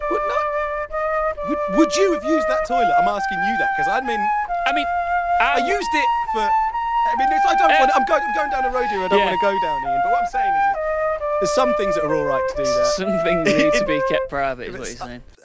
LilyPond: \new Staff \with { instrumentName = "flute" } { \time 4/4 \tempo 4 = 134 d''2 dis''4 d''4~ | d''4 dis''4 f''4 g''4~ | g''4 gis''4 f''2~ | f''4 ais''4 a''4 ais''4 |
g''2 gis''4 g''8 gis''8 | ais''2 f''4 g''4 | dis''4 d''2 c''4 | d''4 e''4 d''4 c''4 | }